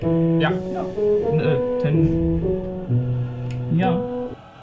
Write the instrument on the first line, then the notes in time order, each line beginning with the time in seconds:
tuba
0.02 E3
0.47 F#3
0.95 G#3
1.23 A#3
1.43 B3
1.93 E3
2.42 F#3
2.88 B2
3.81 B3